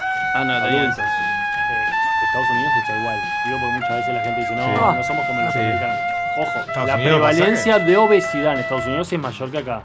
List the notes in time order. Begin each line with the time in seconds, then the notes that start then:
0.00 F#5
0.97 G#5
1.91 A5
2.84 G#5
3.81 F5
6.67 E5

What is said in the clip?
Ah, no, adultos. Eh, Estados Unidos está igual. Digo porque muchas veces la gente dice, no, Sí. no somos como los Sí. americanos. Ojo, Estados la Unidos prevalencia de obesidad en Estados Unidos es mayor que acá.